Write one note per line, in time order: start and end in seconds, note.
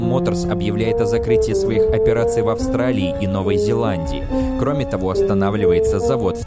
0.00 0.84 F3
0.84 1.26 A#3
1.26 1.48 A3
1.50 1.71 G3
1.73 2.15 A3
2.16 2.58 A#3
2.58 2.99 C4
2.99 3.42 C#4
3.42 3.83 G#3
3.83 4.26 C#4
4.30 4.69 C4
4.69 5.11 C#4
5.13 5.55 G3
5.57 6.00 A3
6.00 6.42 A#3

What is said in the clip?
Motors объявляет о закрытии своих операций в Австралии и Новой Зеландии. Кроме того, останавливается завод в